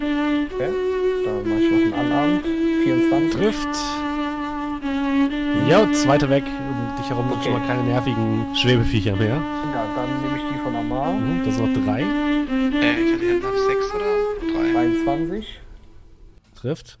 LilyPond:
\new Staff \with { instrumentName = "viola" } { \time 4/4 \tempo 4 = 125 d'4 fis'2 e'4 | d'4 e'2 d'4~ | d'2 cis'4 d'4~ | d'4 cis'2.~ |
cis'2. d'4~ | d'2. c'4~ | c'4 d'4 c'8 d'8 e'8 f'8 | g'4 gis'4 e'2 | }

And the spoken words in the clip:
Okay. Dann mache ich noch einen Anabend. 24. Trifft. Jo, zweiter weg. Um dich herum sind Okay. schon mal keine nervigen Schwebeviecher mehr. Ja, dann nehme ich die von Amar. Mhm, das sind noch drei. Äh, ich hatte, hatte ich sechs oder drei? 23. Trifft.